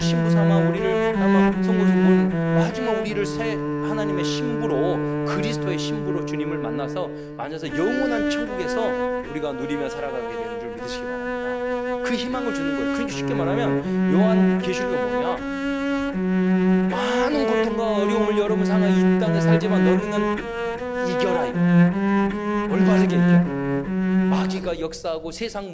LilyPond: \new Staff \with { instrumentName = "cello" } { \time 4/4 \tempo 4 = 78 e4 a8 g8 fis4 e8 a8 | d1~ | d2 d'4 b4 | ais2 b2 |
cis'4 cis4 fis4 b4 | cis'4 fis4 b8 a8 gis4 | fis4 e8 fis8 gis8 ais8 b4 | f8 g8 gis8 fis8 f8 cis8 fis4 | }